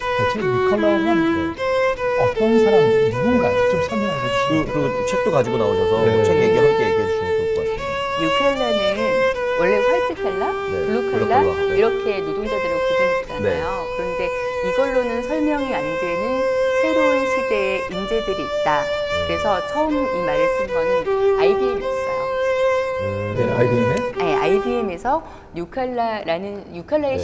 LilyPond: \new Staff \with { instrumentName = "violin" } { \time 4/4 \tempo 4 = 77 b'8 fis'8 e'4 c''8 b'8 a'4 | b'4 cis''4 b'4 a'4~ | a'2 cis''4 d''8 c''8 | b'4 g'2. |
c''4 b'2. | c''2. d''4~ | d''4. c''4 b'8 g'4 | c''2 b'4 g'4 | }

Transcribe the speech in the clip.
대체 new collar가 네. 어떤 사람 누군가요? 좀 네. 설명을 해주시면 그? 그리고 책도 가지고 나오셔서 네. 뭐책 얘기 음. 함께 얘기해 주시면 좋을 것 같습니다. 뉴칼라는 원래 화이트 칼라, 네, 블루 블루 칼라 칼라, 네. 이렇게 노동자들을 구분했잖아요. 그런데 이걸로는 설명이 안 되는 새로운 시대의 인재들이 있다. 음. 그래서 처음 이 말을 쓴 거는 IBM이었어요. 음. 예, IBM의 아니, IBM에서 뉴칼라라는 뉴칼라의 네.